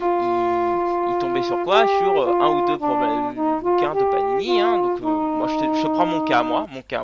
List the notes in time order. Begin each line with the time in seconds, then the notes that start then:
0.00 F4
1.68 G4
2.21 F4
2.77 D4
3.34 D#4
3.61 F4
3.90 G4
4.43 F4
4.98 D#4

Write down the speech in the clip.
il, il tombait sur quoi? Sur euh, un ou deux le bouquins de Panini. Hein, donc euh, moi, je, te, je prends mon cas à moi, mon cas à